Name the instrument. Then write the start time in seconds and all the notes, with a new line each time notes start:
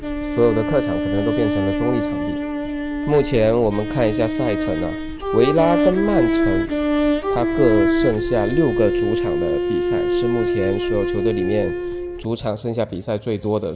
viola
0.00 D4
3.69 D#4
5.20 G4
5.56 D4
5.94 E4
6.69 D4
7.22 G4
7.39 E4
8.14 F4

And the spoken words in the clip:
所有的客场可能都变成了中立场地。目前我们看一下赛程啊，维拉跟曼城，它各剩下六个主场的比赛，是目前所有球队里面主场剩下比赛最多的。